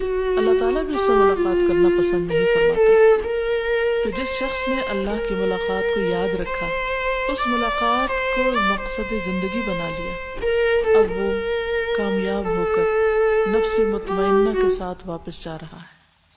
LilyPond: \new Staff \with { instrumentName = "viola" } { \time 4/4 \tempo 4 = 130 fis'2 g'4 f'4~ | f'4 ais'4 a'4 ais'4~ | ais'4 c''2 ais'4~ | ais'2 c''2 |
d''4. c''4 d''8 c''4~ | c''2~ c''8 ais'4 a'8 | ais'2. a'4~ | a'2~ a'8 g'4 fis'8 | }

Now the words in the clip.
اللہ تعالیٰ بھی اس سے ملاقات کرنا پسند نہیں فرماتا۔ تو جس شخص نے اللہ کی ملاقات کو یاد رکھا، اس ملاقات کو مقصد زندگی بنا لیا۔ اب وہ کامیاب ہو کر نفس مطمئنہ کے ساتھ واپس جا رہا ہے۔